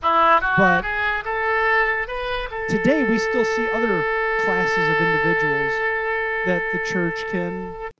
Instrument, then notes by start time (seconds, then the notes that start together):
oboe
0.02 E4
0.40 F#4
0.82 G#4
1.24 A4
2.07 B4
2.50 A4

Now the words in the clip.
But today, we still see other classes of individuals that the church can